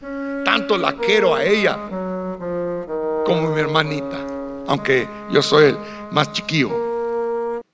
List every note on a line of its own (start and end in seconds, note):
0.01 0.97 C#4
0.97 1.44 A#3
1.44 1.90 G#3
1.90 2.37 F#3
2.39 2.86 F3
2.86 3.81 D#3
3.82 4.76 C#3
4.76 6.66 G#3
6.67 7.61 A#3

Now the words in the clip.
Tanto la quiero a ella como mi hermanita aunque yo soy el más chiquillo.